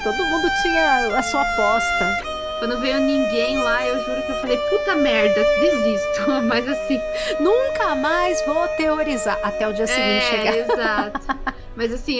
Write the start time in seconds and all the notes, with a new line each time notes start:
0.00 G5
1.09 F5
2.23 D#5
4.46 D5
6.67 D#5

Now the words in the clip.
Todo mundo tinha a sua aposta. Quando veio ninguém lá, eu juro que eu falei, puta merda, desisto. Mas assim. Nunca mais vou teorizar. Até o dia seguinte é, chegar. Exato. Mas assim,